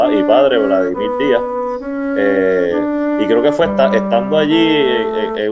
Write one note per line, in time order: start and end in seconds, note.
0.00 0.45 D4
0.47 0.92 C#4
0.93 1.79 B3
1.79 2.68 C#4
2.70 3.60 D4
3.61 4.48 G3
4.48 5.37 A3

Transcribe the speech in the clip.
y padre Vladimir Díaz. Eh, y creo que fue estando allí en